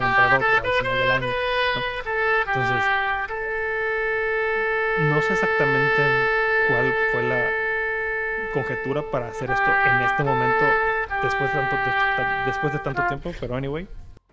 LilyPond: \new Staff \with { instrumentName = "oboe" } { \time 4/4 \tempo 4 = 146 g'4 a'8 b'8 c''4 b'4~ | b'4 a'4 g'2 | a'1~ | a'1~ |
a'1~ | a'2. g'4~ | g'4 a'2 g'4~ | g'2.~ g'8 f'8 | }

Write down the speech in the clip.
comprar otro al final del año, ¿no? Entonces, no sé exactamente cuál fue la, conjetura para hacer esto en este momento, después de tanto, después de tanto tiempo, pero anyway,